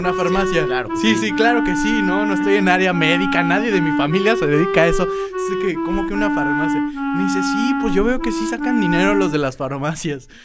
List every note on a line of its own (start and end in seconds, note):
0.00 0.81 F#4
0.86 1.26 E4
1.26 2.88 D4
2.89 3.68 C#4
3.68 4.08 D4
4.08 4.49 F#4
4.50 5.29 G4
5.29 5.70 F#4
5.71 6.11 E4
6.11 6.92 D4
6.92 8.13 C#4
8.16 8.56 E4
8.56 9.37 D4